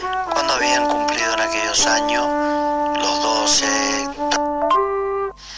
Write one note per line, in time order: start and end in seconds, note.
0.00 0.27 F#4
0.27 0.56 E4
0.59 1.17 D4
1.17 1.77 E4
1.80 3.58 D4
3.58 4.16 C#4
4.16 4.74 D4
4.74 5.32 G4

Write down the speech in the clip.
cuando habían cumplido en aquellos años los 12,